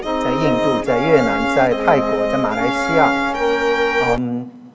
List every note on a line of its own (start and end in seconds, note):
0.00 0.84 C4
0.00 0.83 D#4
0.00 3.33 G#4
0.00 0.85 D#5
0.83 1.67 C#4
0.83 1.69 F5
1.67 2.50 G#3
1.67 2.53 C4
1.67 2.51 D#5
2.51 4.18 C#4
2.51 3.37 C#4
2.51 3.34 F5
3.33 4.18 A#3
3.33 4.16 A#4
3.33 4.17 G5